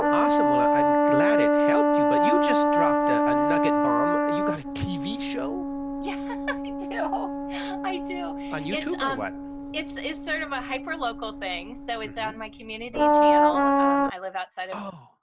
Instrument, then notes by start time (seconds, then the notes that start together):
trombone
0.00 D4
4.57 C#4
12.95 D4
13.53 C#4